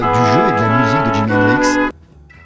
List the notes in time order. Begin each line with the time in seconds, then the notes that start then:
0.00 E3 B3 E4 G#4
0.61 C#3 C#4 A4
1.27 B2 D4 F#4 B4
1.59 G#4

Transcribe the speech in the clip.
du jeu et de la musique de Jimi Hendrix?